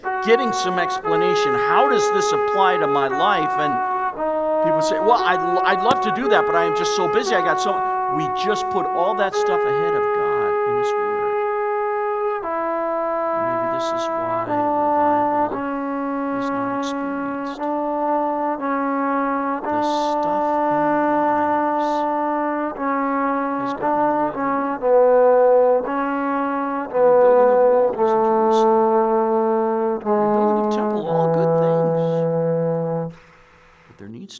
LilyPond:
\new Staff \with { instrumentName = "trombone" } { \time 4/4 \tempo 4 = 58 fis'4 gis'2 fis'4 | dis'4 fis'4 gis'4 fis'4~ | fis'4 gis'2. | e'2 d'4 cis'4~ |
cis'4 d'4 cis'4 d'4~ | d'2 cis'4 d'8 cis'8 | b4 cis'4 b4 a4~ | a4 gis4 e2 | }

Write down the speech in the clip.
getting some explanation. How does this apply to my life? And people say, Well, I'd, I'd love to do that, but I am just so busy. I got so. We just put all that stuff ahead of God in His Word. And maybe this is why revival is not experienced. The stuff in our lives has gotten in the way of the Word. The rebuilding of walls in Jerusalem the rebuilding of temple, all good things. But there needs